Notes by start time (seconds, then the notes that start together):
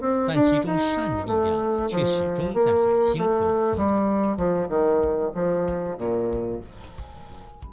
0.00 C4
0.33 D4
0.65 D#4
1.27 A3
1.91 F3
2.53 A#3
3.17 A3
3.76 G3
4.37 F3
4.68 D#3
5.34 F3
5.97 A#2